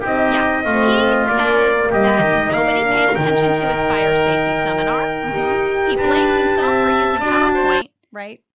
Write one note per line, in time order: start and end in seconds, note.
0.00 0.65 C4
0.00 0.65 D#4
0.00 0.62 G4
0.00 1.28 D#5
0.64 1.27 A3
0.64 1.28 C4
0.64 1.89 F4
1.28 2.22 A#3
1.28 1.91 A#3
1.28 1.90 D5
1.89 2.18 G3
1.89 2.52 G4
1.89 2.53 D#5
2.18 2.50 D#3
2.18 2.83 D#4
2.52 3.15 A#3
2.52 5.95 A#4
2.52 3.15 F5
2.83 3.14 D4
3.15 5.34 D#3
3.15 5.31 D#4
3.15 5.96 G5
5.31 5.96 D#4
5.31 7.18 G4
5.95 6.57 D4
5.95 6.58 B4
5.95 7.82 A5
6.57 7.19 C4
6.57 7.20 E5
7.19 7.82 D4
7.19 7.82 F#4
7.19 7.51 D5
7.54 7.82 C5